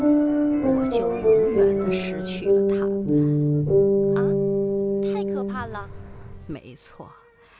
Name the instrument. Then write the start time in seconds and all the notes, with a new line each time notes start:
tuba
0.00 D4
0.62 C4
0.91 A#3
1.22 A3
1.54 G3
1.85 F#3
2.44 G3
3.05 D3
3.68 G3